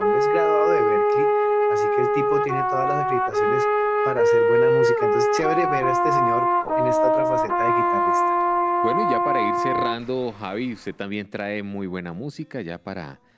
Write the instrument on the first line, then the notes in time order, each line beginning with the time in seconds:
trombone
0.00 G#4
2.48 F#4
3.32 G#4
4.16 A#4
4.98 G#4
5.42 F#4
5.82 F4
6.68 D#4
7.48 F4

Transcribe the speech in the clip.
hombre es graduado de Berkeley, así que el tipo tiene todas las acreditaciones para hacer buena música, entonces chévere ver a este señor en esta otra faceta de guitarrista. Bueno, y ya para ir cerrando, Javi, usted también trae muy buena música, ya para,